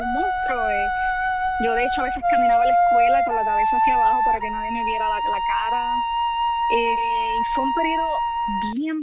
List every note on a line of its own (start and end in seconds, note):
0.00 2.18 F#5
2.21 3.29 F5
3.29 4.38 A5
4.39 8.73 A#5